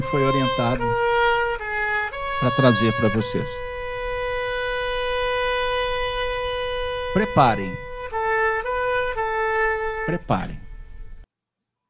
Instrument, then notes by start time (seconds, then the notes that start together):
oboe
0.00 C5
0.78 A#4
1.59 G#4
2.11 C#5
3.18 B4
8.11 A4
8.64 B4
9.15 A4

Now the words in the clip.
foi orientado para trazer para vocês. Preparem. Preparem